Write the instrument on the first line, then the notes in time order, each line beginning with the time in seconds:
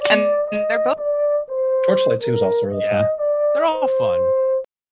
horn
0.00 D5
0.48 D#5
0.97 D5
1.48 C5
2.20 A#4
2.71 D#5
3.18 D5
3.71 C5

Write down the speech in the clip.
kid- and they're both. Torchlight 2 is also really Yeah. fun. they're all fun.